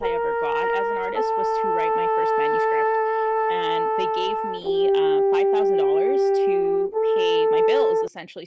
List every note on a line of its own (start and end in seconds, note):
0.01 1.15 A#4
1.15 4.61 A4
4.64 6.92 G4
6.92 8.07 A4